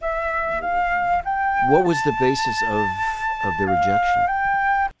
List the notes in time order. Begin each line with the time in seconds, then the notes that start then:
0.01 E5
0.61 F5
1.24 G5
1.84 A5
3.66 F5
4.27 G5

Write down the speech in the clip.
What was the basis of of the rejection?